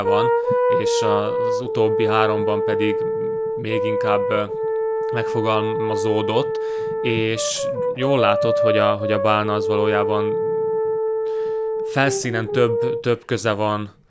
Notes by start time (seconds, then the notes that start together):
0.03 A#4
0.43 B4
0.82 A#4
1.22 B4
1.64 A4
3.68 B4
4.47 A4
7.34 D5
7.55 C#5
7.75 B4
7.98 C#5
8.17 D5
8.98 C#5
9.41 A4
12.02 G4
12.24 F#4
12.45 G#4
12.65 A#4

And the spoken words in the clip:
van, és az utóbbi háromban pedig még inkább megfogalmazódott, és jól látod, hogy a, hogy a bálna az valójában felszínen több, több köze van